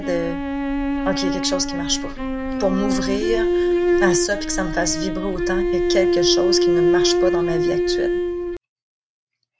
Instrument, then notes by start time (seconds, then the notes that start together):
viola
0.00 C#4
2.16 C4
3.21 F4
4.31 D#4
5.36 F4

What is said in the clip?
de ok quelque chose qui marche pas. Pour m'ouvrir à ça puis que ça me fasse vibrer autant que quelque chose qui ne marche pas dans ma vie actuelle.